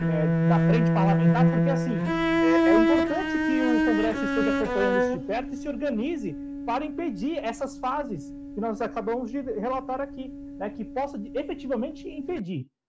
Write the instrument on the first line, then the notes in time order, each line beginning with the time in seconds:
cello
0.00 E3
2.05 E4
3.07 D#4
4.13 C#4
4.65 B3
5.14 C#4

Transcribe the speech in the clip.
é, da frente parlamentar, porque assim é, é, importante que o Congresso esteja acompanhando isso de perto e se organize para impedir essas fases que nós acabamos de relatar aqui, né, que possa efetivamente impedir.